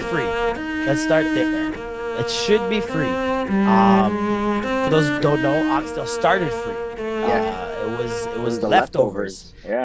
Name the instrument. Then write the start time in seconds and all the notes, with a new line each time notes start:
cello
0.00 A#3
0.55 D#4
1.75 A#3
2.88 C4
3.48 G3
4.04 G#3
4.63 C4
4.92 D4
5.25 D#4
5.81 A#3
6.97 A3
7.53 A#3